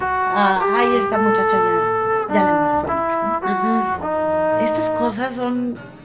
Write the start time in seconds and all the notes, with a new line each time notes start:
0.00 F#4
0.60 G4
1.13 A4
2.28 D4
2.87 E4
3.42 F#4
4.02 D#4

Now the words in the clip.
a, ay, esta muchacha ya ya le embarazó el novio, ¿no? Estas cosas son